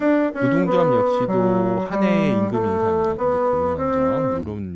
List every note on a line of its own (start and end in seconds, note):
0.00 0.32 D4
0.34 0.65 C#4
0.65 1.27 B3
1.27 1.89 F#3
1.89 2.52 G3
2.52 3.15 A3
3.17 3.77 B3
3.77 4.40 C4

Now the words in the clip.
노동조합 역시도 한 해의 임금 인상이라든지 고용 안정 뭐 음. 이런